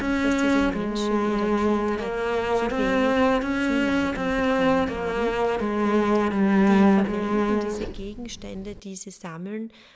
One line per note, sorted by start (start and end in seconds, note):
0.00 0.72 C#4
0.73 1.98 G#3
1.98 2.70 A#3
2.70 3.42 C4
3.42 4.14 C#4
4.16 4.87 C4
4.87 5.59 A#3
5.59 6.31 G#3
6.31 7.04 G3
7.07 7.79 G#3